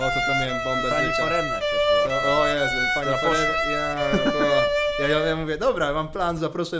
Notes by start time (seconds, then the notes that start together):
0.00 F5
0.48 E5
1.60 D5
2.09 E5
2.57 F#5
3.02 E5
3.96 D5